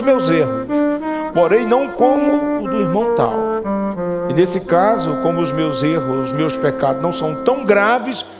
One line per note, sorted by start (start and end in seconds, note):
0.00 0.66 C4
0.67 1.00 D4
1.00 1.32 D#4
1.33 1.98 F4
1.98 2.63 D4
2.63 2.96 C4
2.99 3.28 A#3
3.28 3.61 A3
3.63 3.94 G3
3.94 4.60 F3
4.66 7.92 C4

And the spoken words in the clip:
meus erros, porém não como o do irmão tal. E nesse caso, como os meus erros, os meus pecados não são tão graves